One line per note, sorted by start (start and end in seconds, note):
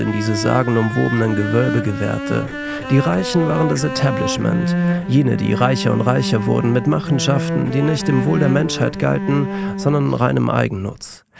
0.00 0.62 E4
0.62 1.24 F4
1.25 1.84 D4
1.84 2.47 C#4
2.51 2.82 D4
2.82 3.13 C4
3.14 3.76 B3
3.78 4.39 C4
4.39 5.01 F3
5.02 7.03 G3
7.03 7.66 E3
7.68 7.99 A3
7.99 8.27 G3
8.27 8.58 F#3
8.61 8.92 D3
8.92 10.17 G3